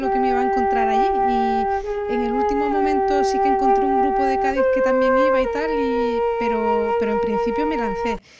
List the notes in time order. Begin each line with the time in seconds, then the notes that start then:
0.00 G4
1.83 G#4
2.73 G4
4.55 C5
5.43 A#4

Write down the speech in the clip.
lo que me iba a encontrar allí. Y en el último momento sí que encontré un grupo de Cádiz que también iba y tal, y, pero, pero en principio me lancé.